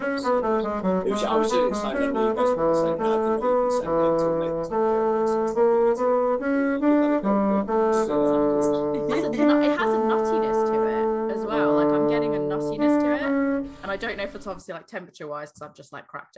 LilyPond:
\new Staff \with { instrumentName = "bassoon" } { \time 4/4 \tempo 4 = 141 cis'8 b8 a8 gis8 fis8 gis8 a8 b8 | gis8 cis'8 a8 b8 e4 a4 | b4 e2 a4~ | a4 ais4 b4 cis'4 |
d'4 g4 a4 d4~ | d2 d'4 a4~ | a2. d4~ | d2 d'4 cis'4 | }